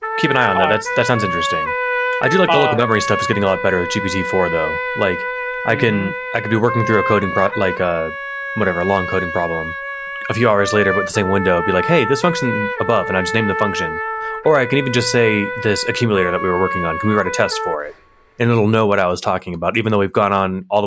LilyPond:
\new Staff \with { instrumentName = "trumpet" } { \time 4/4 \tempo 4 = 108 a'4. b'8 cis''4 b'4 | a'8 b'8 cis''4 b'2~ | b'1 | c''4 cis''8 b'8 cis''2~ |
cis''2. d''4 | a'2 b'4 a'4~ | a'2 b'2~ | b'4 cis''2 b'8 a'8 | }